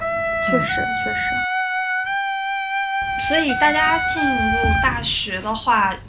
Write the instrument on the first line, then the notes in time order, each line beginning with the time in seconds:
trumpet
0.00 E5
0.67 F#5
2.05 G5
3.48 F#5
4.16 G5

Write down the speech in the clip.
确实确实。所以大家进入大学的话，